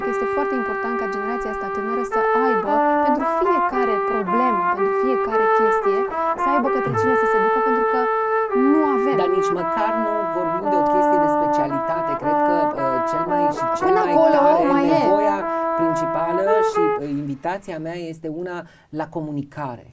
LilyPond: \new Staff \with { instrumentName = "trombone" } { \time 4/4 \tempo 4 = 113 g'1 | a'4 d'4 e'8 f'8 g'4 | f'4 g'4 a'4 g'8 e'8 | f'8 g'8 a'2. |
g'2 e'2 | d'2 e'4 d'4 | e'4 d'8 e'8 fis'8 d'4 cis'8 | d'4 e'2 a'8 gis'8 | }